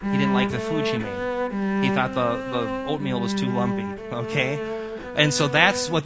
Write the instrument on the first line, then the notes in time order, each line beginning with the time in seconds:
cello
0.01 G3
0.50 A3
1.03 B3
1.50 G3
2.01 C4
2.98 G3
3.97 A3
5.03 B3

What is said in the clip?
He didn't like the food she made. He thought the, the oatmeal was too lumpy. Okay? And so that's what